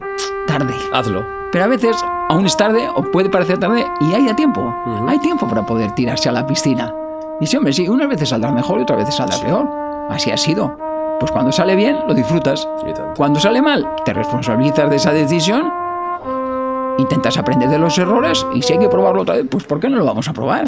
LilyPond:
\new Staff \with { instrumentName = "trombone" } { \time 4/4 \tempo 4 = 100 g'2. f'4 | dis'8 f'8 g'4 f'2~ | f'2 dis'2~ | dis'2 d'2~ |
d'2 dis'2~ | dis'2 d'4 dis'8 d'8 | dis'2 f'4 c'4~ | c'4 d'4 c'4 b4 | }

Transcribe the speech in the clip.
tarde. Hazlo. Pero a veces aún es tarde o puede parecer tarde y hay a tiempo. Hay tiempo para poder tirarse a la piscina. Y sí, hombre, sí, unas veces saldrá mejor y otras veces saldrá peor. Así ha sido. Pues cuando sale bien, lo disfrutas. Cuando sale mal, te responsabilizas de esa decisión, intentas aprender de los errores y si hay que probarlo otra vez, pues ¿por qué no lo vamos a probar?